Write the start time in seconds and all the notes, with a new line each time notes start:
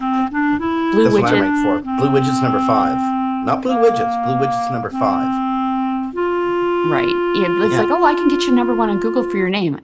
0.00 C4
0.31 D4
0.58 E4
1.23 D4
1.82 C4
3.66 A#3
4.91 C4
6.13 F4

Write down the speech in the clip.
blue That's what I rank for. Blue widgets number five. Not blue widgets. Blue widgets number five. Right. It's Yeah. like, oh, I can get you number one on Google for your name.